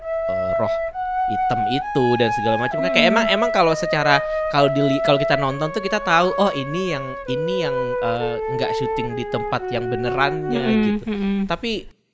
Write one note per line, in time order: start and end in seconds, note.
0.00 0.91 E5
0.91 1.81 F#5
1.81 2.71 G#5
2.71 3.62 E5
3.63 4.54 D#5
4.54 5.45 E5
5.47 7.26 C#5
7.26 8.17 B4
8.19 9.08 A4
9.08 9.53 G#4
9.55 10.92 F#4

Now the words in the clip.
eh, roh hitam itu dan segala macam kan kayak Hmm. emang emang kalau secara kalau di kalau kita nonton tuh kita tahu oh ini yang ini yang eh, enggak syuting di tempat yang benerannya Mm-mm, gitu mm-mm. tapi